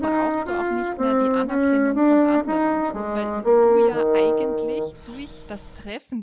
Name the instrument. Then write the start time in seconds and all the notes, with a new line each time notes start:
bassoon
0.00 D#4
0.46 F4
0.97 C4
1.46 C#4
1.94 D4
2.46 D#4
2.93 G#3
3.44 A#3
3.91 D#3